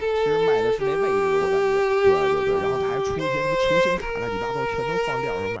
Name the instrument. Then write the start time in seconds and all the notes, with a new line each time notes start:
violin
0.00 A4
0.79 G4
3.19 C5
4.00 A#4